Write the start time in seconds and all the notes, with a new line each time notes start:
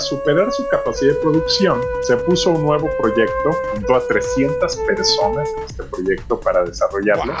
0.00 C#5
0.95 B4
2.84 C5
3.81 B4
4.74 A4